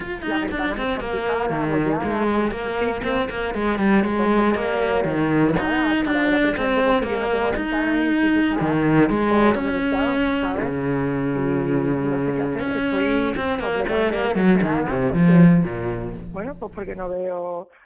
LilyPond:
\new Staff \with { instrumentName = "cello" } { \time 4/4 \tempo 4 = 119 f'8 dis'8 d'8 c'8 ais4 dis4 | gis4 ais4 c'8 ais8 gis8 g8 | gis4 ais4 dis4 dis'4 | d'4 c'4 ais4 dis'4~ |
dis'4 dis4 gis4 cis'4~ | cis'4 cis2.~ | cis4 cis'4. c'8 ais8 a8 | ais8 fis8 dis8 c8 f4 ais,4 | }